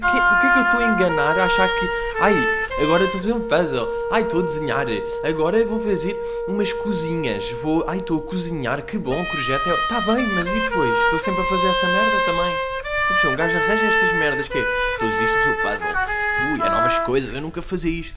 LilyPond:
\new Staff \with { instrumentName = "oboe" } { \time 4/4 \tempo 4 = 112 f'2 ais'2 | a'4 c''4 ais'2~ | ais'1~ | ais'1~ |
ais'4 dis''2 d''8 c''8 | ais'4 c''2. | d''4 a'2 b'4 | a'4. gis'16 fis'16 gis'4 e'4 | }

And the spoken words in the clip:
Que, o que é que eu estou a enganar? A achar que. Ai, agora estou a fazer um puzzle. Ai, estou a desenhar. Agora vou fazer umas cozinhas. Vou. Ai, estou a cozinhar. Que bom, projeto. Está bem, mas e depois? Estou sempre a fazer essa merda também. Estou a perceber, um gajo arranja estas merdas que é. Todos os dias estou a fazer o puzzle. Ui, é novas coisas. Eu nunca fazia isto.